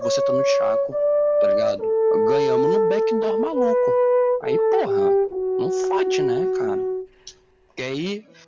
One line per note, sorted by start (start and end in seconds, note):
0.00 0.88 C#5
0.91 1.79 D5
1.79 3.52 A4
3.52 4.40 B4
4.42 4.84 A4
4.84 5.29 G4
5.31 7.07 F#4